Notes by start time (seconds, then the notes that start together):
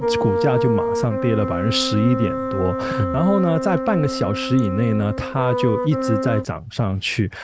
0.00 A#3
1.08 C4
5.34 B3
5.89 C4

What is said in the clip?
股价就马上跌了百分之十一点多。然后呢，在半个小时以内呢，它就一直在涨上去。